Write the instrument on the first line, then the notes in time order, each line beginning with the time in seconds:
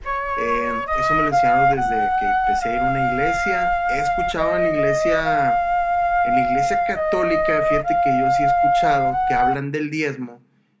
flute
0.04 C#5
0.87 D#5
1.31 F5
1.75 F#5
2.60 F5
4.35 D#5
5.23 F5
6.94 D#5
7.83 F5
9.11 F#5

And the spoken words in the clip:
Eh, eso me lo enseñaron desde que empecé a ir a una iglesia. He escuchado en la iglesia, en la iglesia católica, fíjate que yo sí he escuchado que hablan del diezmo,